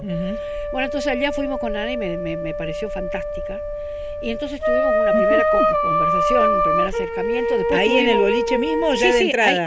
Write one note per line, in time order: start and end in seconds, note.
0.00 4.60 D5
4.60 5.73 D#5
5.73 6.88 D5
6.92 9.21 A#4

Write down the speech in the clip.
Ujú. Bueno, entonces allá fuimos con Ana y me, me- me pareció fantástica. Y entonces tuvimos una primera con- conversación, un primer acercamiento. Después ¿Ahí en el boliche mismo ya Sí, de sí, entrada?